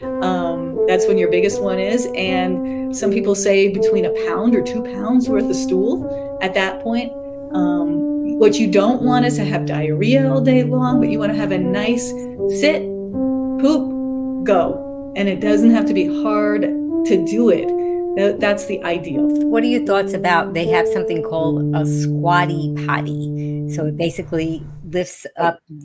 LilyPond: \new Staff \with { instrumentName = "tuba" } { \time 4/4 \tempo 4 = 80 c'4 a4 b4 c'4 | g4 a4 b4 c'4 | cis'2 d'2 | d2~ d8 d'4 b8~ |
b8 g4 c'2 cis'8~ | cis'8 d'2 e'4 f'8~ | f'8 cis'4 d'4 g4 a8~ | a8 d2.~ d8 | }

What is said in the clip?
Um, that's when your biggest one is. And some people say between a pound or two pounds worth of stool at that point. Um, what you don't want is to have diarrhea all day long, but you want to have a nice sit, poop, go. And it doesn't have to be hard to do it. That's the ideal. What are your thoughts about they have something called a squatty potty? So it basically lifts up,